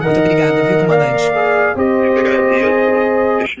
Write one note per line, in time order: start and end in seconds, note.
0.00 1.32 A#4
0.00 0.89 D#5
0.00 0.86 F#5
0.07 0.88 D#3
0.88 1.74 A#3
0.88 1.74 D5
0.88 1.76 F5
1.34 1.75 G#4
1.75 3.46 C4
1.75 2.61 G4
1.75 3.46 C5
1.75 3.46 D#5
2.61 3.46 G#4